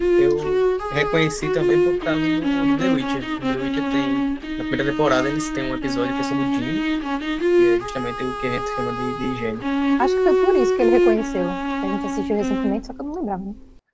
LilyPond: \new Staff \with { instrumentName = "viola" } { \time 4/4 \tempo 4 = 150 f'4 fis'4 gis'4. fis'8 | f'4 dis'4 cis'4 c'8 cis'8 | dis'8 c'8 cis'2 dis'4~ | dis'2~ dis'8 cis'4.~ |
cis'8 dis'4 cis'8 dis'8 f'4 gis'8~ | gis'1 | cis'4 fis'2 f'4 | cis'2. c'4 | }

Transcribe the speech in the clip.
Eu reconheci também por causa do, do The Witcher. The Witcher tem. Na primeira temporada, eles têm um episódio que é sobre o Jin, que é justamente o que a gente chama de, de gênio. Acho que foi por isso que ele reconheceu, que a gente assistiu recentemente, só que eu não lembrava, né?